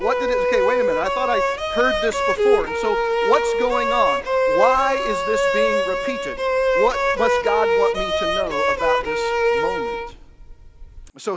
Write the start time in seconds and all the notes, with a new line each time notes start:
0.00 B4
1.04 C#5
1.57 D#5
2.12 C#5
2.37 G#4
2.65 A#4
3.69 C#5
4.25 C5
4.77 C#5
6.37 C5
6.91 C#5
7.16 B4
7.43 A#4
7.94 D#5
8.50 C#5
8.77 B4
9.04 A#4